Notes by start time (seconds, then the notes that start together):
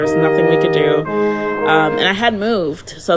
0.00 D#3 A#3 G4 D#5
1.04 G#3 D#4 C5
1.59 A#3